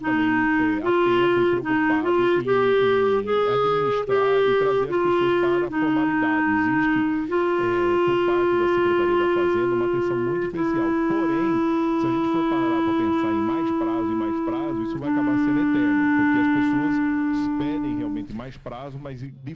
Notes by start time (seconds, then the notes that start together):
0.00 D#4
0.82 F4
1.61 D#4
2.02 F4
2.44 G4
3.23 G#4
4.07 G4
4.88 F4
5.68 D#4
7.28 F4
10.53 E4
15.02 D4